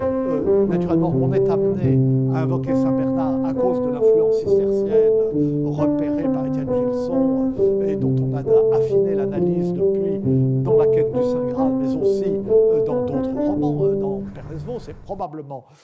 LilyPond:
\new Staff \with { instrumentName = "tuba" } { \time 4/4 \tempo 4 = 135 c'4 g8 f8 e8 c8 g4 | c2 c'2 | b4 a4 g4 a4 | d4 d'4 c'4 b4 |
c'4 g4 c4 a4 | g4 f4 g4 c4 | a4 b4 c'4 g4 | a4 b8 c'8 d'8 d8 g4 | }